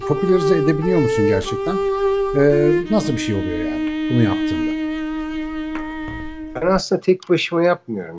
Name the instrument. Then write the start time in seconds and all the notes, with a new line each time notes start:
viola
0.01 G4
0.82 A4
1.44 G4
2.50 F4
2.85 D#4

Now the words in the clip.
Popülerize edebiliyor musun gerçekten? E, nasıl bir şey oluyor yani bunu yaptığında? Ben aslında tek başıma yapmıyorum.